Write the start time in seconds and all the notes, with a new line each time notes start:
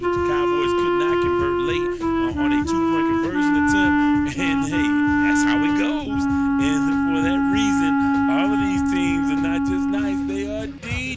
0.00 F4
1.98 E4
2.33 D4
2.64 E4
3.30 D4
4.34 C#4
4.68 D4
6.03 C#4